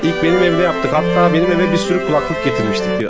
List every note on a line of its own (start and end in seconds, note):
0.00 0.47 B3
0.00 0.69 G4
0.00 0.70 D5
0.00 0.26 G5
0.26 0.49 F5
0.47 0.93 C4
0.47 0.93 E5
0.70 0.82 A4
0.70 1.39 C5
0.82 0.93 A#4
0.93 1.41 F3
0.93 1.39 A4
0.93 1.85 D5
1.39 1.83 G3
1.39 2.30 G4
1.39 1.85 B4
1.83 2.06 C4
1.83 3.00 C5
1.83 2.79 E5
2.09 2.32 B3
2.32 2.56 A3
2.32 3.00 A4
2.57 2.77 G3
2.77 3.00 F#3
2.77 3.00 D5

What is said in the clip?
İlk benim evde yaptık. Hatta benim eve bir sürü kulaklık getirmiştik diye.